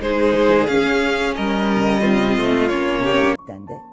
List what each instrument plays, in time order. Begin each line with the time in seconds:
0.00 cello G#3, viola D#4, violin G#4 C5
0.66 viola C#4, cello C#4, violin F5
1.35 cello G3, violin A#4 D#5
2.00 viola C4, violin F4
2.37 cello A3
2.68 cello A#3, viola C#4, violin C#5
3.03 violin G4